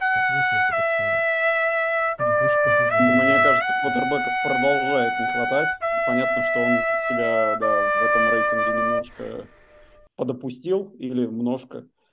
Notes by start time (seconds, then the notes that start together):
0.00 F#5
0.71 E5
2.19 D5
2.90 E5
3.61 F#5
5.81 E5
7.60 D5